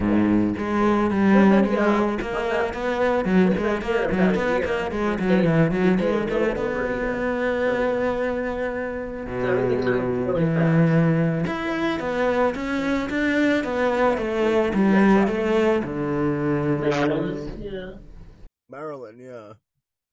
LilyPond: \new Staff \with { instrumentName = "cello" } { \time 4/4 \tempo 4 = 110 gis,4 gis4 g4 gis4 | ais4 b4 fis8 gis8 ais8 fis8 | b8 ais8 gis8 fis8 e8 fis8 gis8 a8 | b1~ |
b4 b,2 e4~ | e4 e'4 b4 cis'4 | d'4 b4 a4 g4 | a4 d2. | }